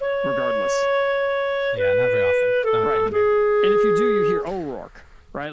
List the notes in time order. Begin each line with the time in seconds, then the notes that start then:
0.00 C#5
1.77 B4
2.64 A4
3.11 G#4